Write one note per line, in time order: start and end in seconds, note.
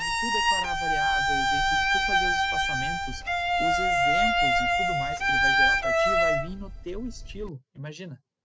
0.00 0.64 A#5
0.64 3.22 G5
3.26 5.19 F5
5.19 5.82 G5
5.82 6.47 E5